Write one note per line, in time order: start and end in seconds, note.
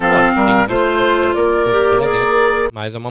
0.00 0.33 F3
0.00 0.67 C4
0.00 0.32 A4
0.00 0.68 F5
0.35 0.67 G3
0.35 0.68 A#4
0.67 1.35 A3
0.67 1.69 F4
0.67 1.35 C5
0.67 1.33 C5
1.33 2.70 A#3
1.33 2.01 A#4
1.33 2.01 D5
1.70 2.02 G4
2.01 2.69 G#4
2.01 2.69 A#4
2.01 2.69 D5